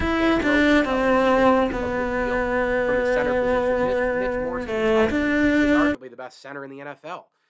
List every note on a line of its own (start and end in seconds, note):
0.00 0.40 E4
0.42 0.84 D4
0.84 1.69 C4
1.72 4.67 B3
4.67 5.09 A3
5.10 5.95 D4